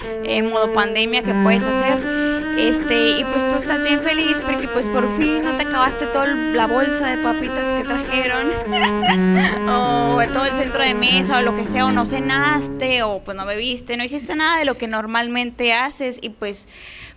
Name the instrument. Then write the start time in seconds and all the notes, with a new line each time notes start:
cello
0.02 A3
1.23 G3
1.60 C4
2.02 D4
2.41 D#4
2.82 D4
3.21 C4
3.64 D4
4.03 D#4
4.23 D4
4.42 C4
4.62 A#3
4.81 G#3
5.23 A#3
5.43 C4
5.62 D4
5.88 A#3
6.23 D#4
6.65 D4
7.03 D#4
7.47 C4
7.85 C#4
8.07 C4
8.27 A#3
8.65 G#3
9.06 F#3
9.48 G#3
9.84 C#3
10.27 C#4
10.46 C4
10.67 A#3
10.85 G#3
11.10 F#3
11.25 G#3
11.68 G#2
12.08 C#3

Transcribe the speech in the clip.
en modo pandemia que puedes hacer. Este, y pues tú estás bien feliz porque pues por fin no te acabaste toda la bolsa de papitas que trajeron. o todo el centro de mesa o lo que sea, o no cenaste, o pues no bebiste, no hiciste nada de lo que normalmente haces, y pues,